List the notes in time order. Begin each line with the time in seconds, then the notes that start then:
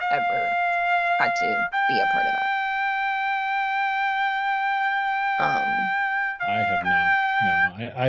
0.00 F5
1.72 G5
6.39 F5
6.84 G5